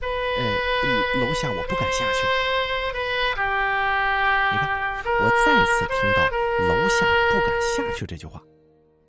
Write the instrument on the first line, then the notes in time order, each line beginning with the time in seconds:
oboe
0.02 B4
1.68 C5
2.93 B4
3.35 G4
5.04 A#4
5.89 C5
6.31 A#4